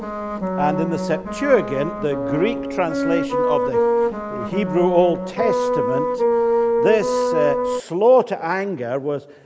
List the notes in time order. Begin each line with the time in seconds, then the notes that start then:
0.00 G#3
0.40 F#3
1.24 G#3
2.07 C#3
2.86 C#4
3.29 B3
3.71 A#3
4.10 G#3
4.50 F#3
5.35 B3
6.17 A#3
6.98 B3